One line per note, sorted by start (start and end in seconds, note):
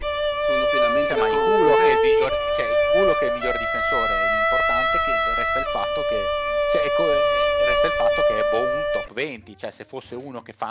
0.02 1.14 D5
1.14 2.27 A4
2.27 3.40 D5
3.40 5.65 E5
5.65 9.05 D5